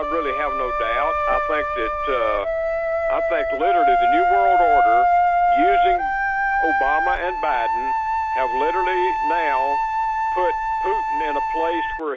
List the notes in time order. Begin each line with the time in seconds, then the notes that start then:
0.00 D5
2.42 E5
3.59 F5
5.97 G5
7.21 A5